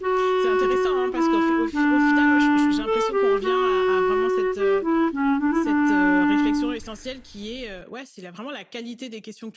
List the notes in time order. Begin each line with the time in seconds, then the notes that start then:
0.00 F#4
1.12 E4
1.72 D4
2.84 A4
3.11 G4
3.41 F#4
4.56 G4
4.82 E4
5.12 C#4
5.39 D4
5.51 E4
5.63 D4